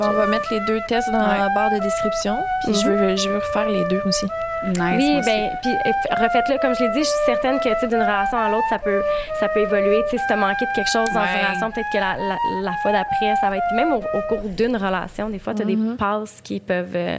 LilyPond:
\new Staff \with { instrumentName = "flute" } { \time 4/4 \tempo 4 = 133 d''4 e''4 fis''4 g''4 | e''4 fis''4 e''4 d''4~ | d''4. e''4 fis''4.~ | fis''8 g''4 f''4 e''4 d''8~ |
d''8 e''4 f''8 g''8 a''4 d''8~ | d''8 dis''4 d''4 g''4.~ | g''2 gis''4 ais''4 | gis''4 g''4 f''4 dis''4 | }